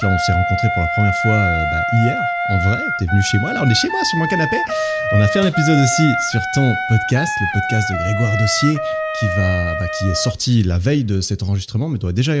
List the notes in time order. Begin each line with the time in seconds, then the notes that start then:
0.00 F5
3.07 F#5
3.88 A5
4.68 D#5
5.52 F5
6.31 F#5
7.13 G#5
7.52 F#5
7.93 E5
8.75 D#5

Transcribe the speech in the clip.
Là, on s'est rencontrés pour la première fois euh, bah, hier, en vrai. T'es venu chez moi. Là, on est chez moi, sur mon canapé. On a fait un épisode aussi sur ton podcast, le podcast de Grégoire Dossier, qui va, bah, qui est sorti la veille de cet enregistrement, mais doit déjà y